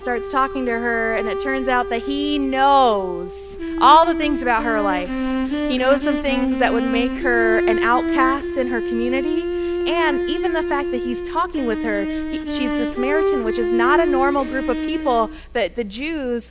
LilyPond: \new Staff \with { instrumentName = "viola" } { \time 4/4 \tempo 4 = 125 g'1~ | g'2.~ g'8 e'8~ | e'4. d'4 c'4 d'8 | c'8 d'8 b8 c'4. f'4~ |
f'8 e'4 f'2~ f'8~ | f'1 | dis'2 d'4 g'4 | f'2 dis'2 | }